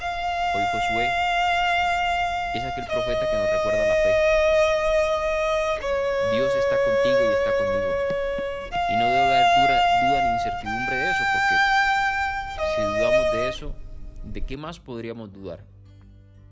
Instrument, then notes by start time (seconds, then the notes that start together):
violin
0.00 F5
2.88 D#5
5.81 C#5
8.71 F5
10.64 G5
12.58 D#5